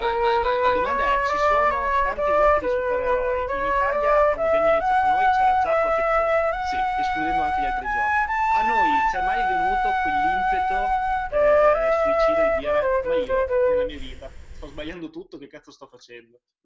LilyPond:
\new Staff \with { instrumentName = "flute" } { \time 4/4 \tempo 4 = 138 ais'4 b'4 cis''4 d''4 | cis''4 d''4 b'2 | cis''4 d''4 e''4 fis''4~ | fis''4 e''2 fis''4~ |
fis''2 gis''4 a''4~ | a''4 fis''2.~ | fis''2 d''4 e''4~ | e''4 d''8 c''8 b'8 c''8 b'4 | }